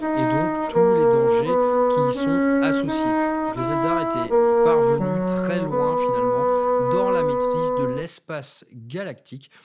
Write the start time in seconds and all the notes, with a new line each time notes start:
0.00 D#4
0.73 A#3
1.44 B3
2.14 C#4
2.86 D#4
3.55 E4
4.29 A#3
4.98 F#3
5.69 B3